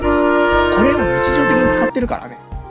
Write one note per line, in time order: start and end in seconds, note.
0.00 0.49 D4
0.00 1.42 F4
0.00 0.96 A#4
0.00 0.97 D5
0.49 0.97 D#4
0.96 1.45 F4
0.96 1.89 A4
0.96 1.89 C5
1.42 1.89 F3
1.42 1.89 D#4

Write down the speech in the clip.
これを日常的に使ってるからね。